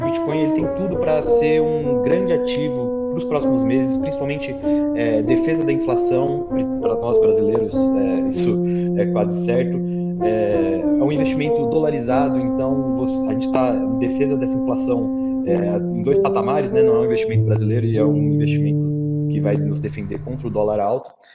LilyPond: \new Staff \with { instrumentName = "tuba" } { \time 4/4 \tempo 4 = 97 e'8 dis'8 cis'8 b8 ais4 b4~ | b4. c'4 cis'4 d'8~ | d'8 e'4 f'4 c'8 ais8 a8~ | a8 c'4 f2~ f8~ |
f8 f'8 e'8 d'8 c'8 ais4 c'8~ | c'1~ | c'4 f4 g4 a4 | a,4 d2. | }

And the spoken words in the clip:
Bitcoin ele tem tudo para ser um grande ativo para os próximos meses, principalmente é, defesa da inflação, para nós brasileiros, é, isso é quase certo. É, é, um investimento dolarizado, então você, a gente está em defesa dessa inflação é, em dois patamares, né? Não é um investimento brasileiro e é um investimento que vai nos defender contra o dólar alto.